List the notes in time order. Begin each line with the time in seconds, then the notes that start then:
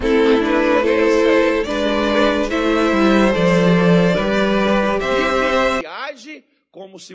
0.00 A3 C4 E4 A4
0.40 D4 B4
0.82 E4 A4 C5
1.63 G#3 D4 B4 D5
2.49 A3 E4 C5 E5
2.92 G3
3.30 F3 A4 D5
4.15 G3 G4 B4
5.00 C4 C5 E5